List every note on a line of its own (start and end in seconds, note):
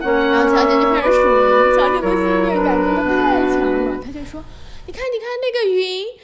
0.00 1.01 A#3
0.00 1.02 C#4
0.00 1.03 C#5
0.00 0.50 F#5
0.52 1.01 E5
1.01 2.01 B3
1.01 2.01 F#4
1.01 2.01 B4
1.01 2.01 D5
2.01 3.01 F#3
2.01 2.51 E4
2.01 3.01 A#4
2.01 2.51 C#5
2.52 4.02 D4
2.52 4.04 B4
3.01 4.01 B2
3.01 4.03 F#4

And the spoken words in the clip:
然后乔迁就开始数云，乔迁的信念感真的太强了，他就说，你看你看那个云，